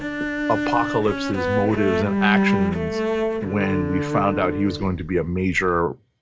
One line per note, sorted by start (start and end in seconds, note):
0.00 1.02 D4
1.08 1.35 C#4
1.35 1.69 B3
1.75 2.05 A3
2.05 2.73 G3
2.74 3.42 A3
3.44 4.80 D3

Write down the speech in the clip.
Apocalypse's motives and actions when we found out he was going to be a major